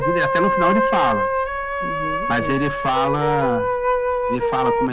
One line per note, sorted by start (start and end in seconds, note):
0.00 1.45 C5
1.45 2.92 C#5
2.92 3.17 B4
3.19 3.40 A#4
3.40 4.37 B4
4.39 4.87 A#4